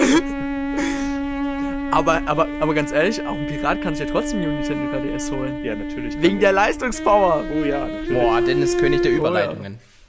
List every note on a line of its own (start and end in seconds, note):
0.00 2.31 C#4
2.32 6.92 D4
6.92 8.06 D#4
8.06 9.21 F4